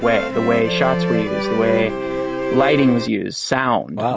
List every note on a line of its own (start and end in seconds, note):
0.00 0.31 A3
0.00 0.62 C4
0.00 1.26 C5
0.00 0.32 F5
0.32 0.64 G3
0.32 0.63 E5
0.64 1.25 F3
0.64 1.26 A4
0.64 1.88 D5
1.25 1.87 G3
1.25 1.57 G4
1.25 1.83 B4
1.59 1.85 F4
1.83 3.08 C3
1.83 3.08 E4
1.83 3.07 G4
1.83 3.08 C5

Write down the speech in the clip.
way, the way shots were used, the way lighting was used, sound, wow.